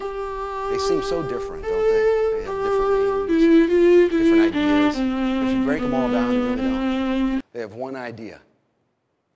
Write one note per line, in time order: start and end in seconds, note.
0.00 1.62 G4
1.63 2.45 A4
2.46 3.28 G4
3.28 3.68 E4
3.68 4.09 F4
4.10 4.51 E4
4.53 4.93 D4
4.93 5.75 C4
5.78 6.57 B3
6.57 7.39 C4